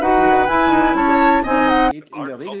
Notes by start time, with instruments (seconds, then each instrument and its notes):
0.00 bassoon D#4, clarinet F#4, oboe B4, flute F#5
0.46 clarinet E4, bassoon E4, flute G#5
0.70 bassoon D#4
0.94 bassoon C#4, oboe C#5, flute A5
1.42 bassoon C4, clarinet D#4, oboe D#5, flute G#5
1.68 flute F#5